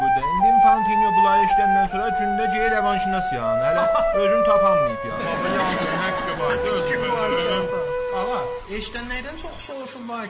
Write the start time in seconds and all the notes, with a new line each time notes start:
0.00 G5
0.20 B5
0.40 G5
0.74 A5
1.49 G5
1.89 F#5
3.40 E5
4.13 D5
4.87 C#5
6.38 B4